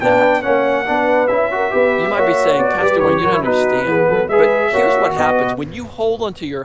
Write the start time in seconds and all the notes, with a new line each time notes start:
0.00 B3 D4 B4 G5
0.42 A#3 C#4 C#5 F#5
0.85 B3 D4 B4
1.27 C#4 E4 E5
1.51 F#4 A#4
1.70 B3 G4 B4
2.12 A#3 F#4 C#5
2.57 B3 D5
2.79 G3 G4 B4
2.99 E3 C#5
3.22 F#3 F#4 A#4
3.33 E4
3.43 B3 D#4 F#4 B4
3.84 E3 B3 G#4
4.08 F#3 A4
4.27 G#3 G#4 B4 E5
4.70 A#3 F#4 C#5
5.15 B3 B4 D#5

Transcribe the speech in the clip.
that, you might be saying, Pastor Wayne, you don't understand. But here's what happens when you hold onto your